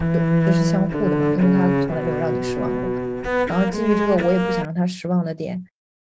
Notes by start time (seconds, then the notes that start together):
0.00 E3
0.92 D3
1.42 C#3
1.88 B2
3.24 B3
3.49 A#3
3.72 G#3
4.21 A#3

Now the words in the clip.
就这是相互的嘛，因为他从来没有让你失望过。然后基于这个，我也不想让他失望的点，